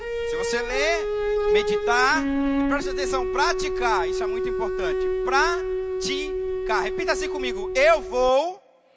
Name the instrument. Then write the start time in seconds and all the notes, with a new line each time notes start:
viola
0.00 A#4
0.69 G#4
2.11 C#4
2.80 F#4